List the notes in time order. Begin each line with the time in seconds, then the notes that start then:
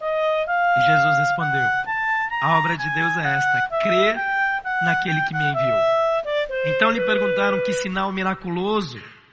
0.00 D#5
0.46 F5
1.38 F#5
1.85 A5
2.29 A#5
2.77 G#5
3.22 F#5
3.69 E5
4.14 G5
4.63 F#5
5.06 G5
5.32 F#5
5.53 E5
6.24 D5
6.49 C5
6.95 B4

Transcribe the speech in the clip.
E Jesus respondeu: A obra de Deus é esta, crer naquele que me enviou. Então lhe perguntaram que sinal miraculoso